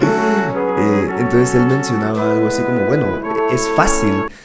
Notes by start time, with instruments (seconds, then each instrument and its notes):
0.00 bassoon F#3, trombone A3, saxophone C#4, trumpet F#4
0.53 trombone B3, trumpet G#4
1.05 trombone C#4, saxophone F#4, trumpet A4
2.13 bassoon G#3, trombone B3, saxophone E4, trumpet B4
3.21 trombone A3, bassoon A3, trumpet C#5
3.75 trombone C#4